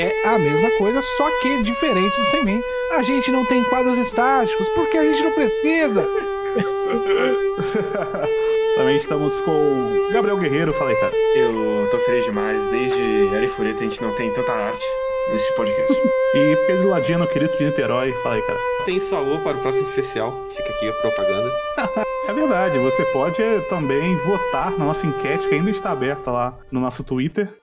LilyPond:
\new Staff \with { instrumentName = "violin" } { \time 4/4 \tempo 4 = 73 a'4 b'4 cis''4 b'4~ | b'4 a'2 g'4~ | g'2 a'4 g'4~ | g'4 c''8 a'8 b'4 g'4~ |
g'4 b'4 c''2~ | c''2 b'4 g'4~ | g'4 d''4. c''4.~ | c''4 b'4 g'2 | }